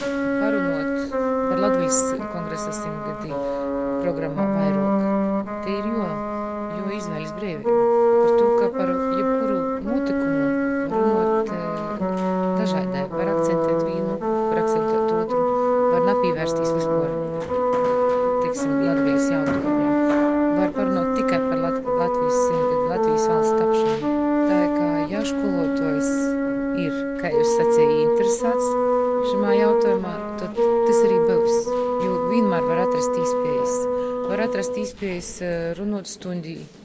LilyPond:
\new Staff \with { instrumentName = "bassoon" } { \time 4/4 \tempo 4 = 55 cis'4 c'4 gis4 cis4 | g4 gis2 ais4 | c'4 cis'4 a8 gis8 fis4 | e4 a4 b4 e4 |
b4 cis'4 d'4 c'4 | b4 a4 d'4 cis'4~ | cis'4 ais4 b4 ais8 gis8 | ais4 b2. | }